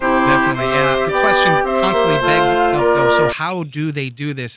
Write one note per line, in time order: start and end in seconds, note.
0.00 0.55 C3
0.00 0.57 E4
0.00 0.54 G4
0.00 0.55 C5
0.54 1.10 C4
0.54 2.20 G4
0.54 1.07 C5
0.54 1.11 E5
1.07 1.63 B3
1.07 1.63 D5
1.07 1.66 G5
1.63 1.91 C4
1.63 2.76 C5
1.63 2.21 E5
1.92 2.20 A#3
2.20 2.76 A3
2.20 3.31 F4
2.20 2.77 F5
2.77 3.33 A#3
2.77 3.32 A#4
2.77 3.33 D5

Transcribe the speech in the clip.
Definitely, yeah. The question constantly begs itself, though. So, how do they do this?